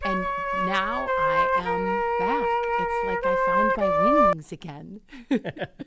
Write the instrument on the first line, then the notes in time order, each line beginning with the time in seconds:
flute
0.01 C#5
1.07 C5
1.64 A#4
3.22 C5
3.80 D5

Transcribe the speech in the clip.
And now I am back. It's like I found my wings again.